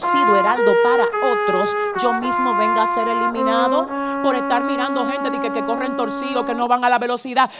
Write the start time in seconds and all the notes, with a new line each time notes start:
0.02 F4
0.55 A#4
1.12 G#4
1.94 F#4
2.22 F4
3.34 C4
3.87 C#4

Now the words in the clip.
sido heraldo para otros, yo mismo venga a ser eliminado por estar mirando gente que, que corren torcidos, que no van a la velocidad.